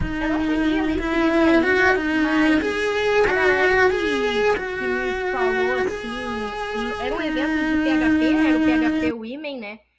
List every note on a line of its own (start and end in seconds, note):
0.00 0.98 D#4
0.98 1.62 E4
1.62 1.95 F#4
1.95 2.60 D#4
2.61 3.26 G#4
3.27 3.90 F#4
3.90 4.55 G#4
4.56 5.86 F#4
5.87 7.16 G#4
7.16 9.11 D#4